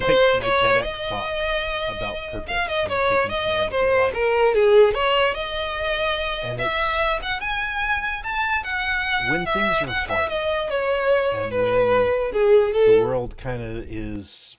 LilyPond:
\new Staff \with { instrumentName = "violin" } { \time 4/4 \tempo 4 = 146 c''4 cis''4 dis''2~ | dis''2 f''8 dis''8 cis''4 | dis''4 c''4 ais'4 gis'4 | cis''4 dis''2. |
e''4. fis''8 gis''2 | a''4 fis''2 e''4 | fis''8 e''8 dis''4 cis''2 | b'2 gis'4 a'4 | }